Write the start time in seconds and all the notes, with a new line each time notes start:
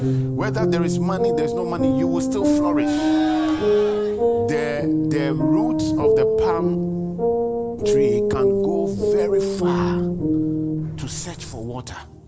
0.00 C3
0.58 F3
1.17 A#3
1.78 C4
2.40 D4
2.97 D#4
3.59 G#3
4.18 A#3
4.78 D#3
5.39 D#4
6.00 A3
6.58 F3
7.18 A#3
7.80 G#3
8.37 G3
8.99 G#3
9.28 G3
9.58 F3
10.19 D#3